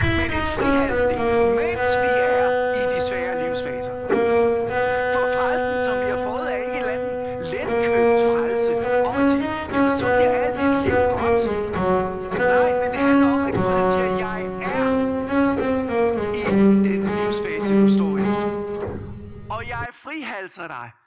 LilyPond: \new Staff \with { instrumentName = "double bass" } { \time 4/4 \tempo 4 = 102 e'8 dis'8 cis'8 b8 ais4 b4~ | b2. ais4 | b1~ | b4 ais2 b8 cis'8 |
dis'8 cis'8 b4 cis'8 b8 ais8 gis8 | fis4 b4 cis'4 fis4~ | fis4 c'4 cis'8 c'8 ais8 gis8 | g4 gis4 g4 gis4 | }